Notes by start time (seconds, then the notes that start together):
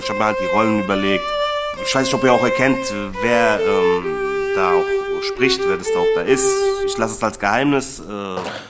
0.00 C5
0.89 D5
1.76 C5
3.13 B4
3.56 A4
4.02 G4
5.37 F#4
5.57 G4
5.84 A4
6.25 G4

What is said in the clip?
Ich habe mir halt die Rollen überlegt. Ich weiß nicht, ob ihr auch erkennt, wer ähm, da auch spricht, wer das da auch da ist. Ich lasse es als Geheimnis. Äh,